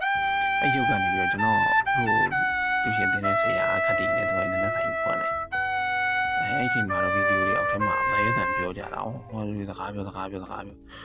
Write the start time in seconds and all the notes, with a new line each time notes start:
0.00 G5
1.38 A5
1.85 G5
2.06 A5
2.30 F#5
3.22 E5
5.51 F#5
6.88 D5
7.79 C5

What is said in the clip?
အဲ့ရုပ်ကနေပြီးတော့ကျွန်တော်တို့သူရှင်တင်တဲ့ဆရာအခက်တီနဲ့သူကနည်းနည်းဆိုင်ဖွင့်လိုက်အဲအဲ့ချိန်မှာတော့ဗီဒီယိုတွေအောက်ထဲမှာအသေးအတန်ပြောကြတာ။ဟောဒီစကားပြောစကားပြောစကားပြော။